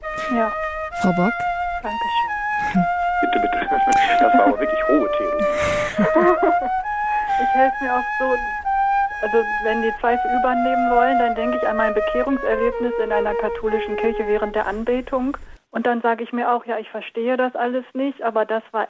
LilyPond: \new Staff \with { instrumentName = "flute" } { \time 4/4 \tempo 4 = 132 dis''2 f''2 | ais''4 gis''4 f''2 | g''4 f''4 dis''4 d''4~ | d''4 dis''4 f''8 fis''8 gis''4 |
g''4 gis''2 g''4 | gis''2 fis''4 f''4~ | f''4 dis''2 cis''8 c''8 | ais'2 gis'2 | }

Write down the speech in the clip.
Ja. Frau Bock? Dankeschön. Bitte, bitte. Das war aber wirklich hohe Theologie. ich helfe mir oft so, also wenn die Zweifel übernehmen wollen, dann denke ich an mein Bekehrungserlebnis in einer katholischen Kirche während der Anbetung. Und dann sage ich mir auch, ja, ich verstehe das alles nicht, aber das war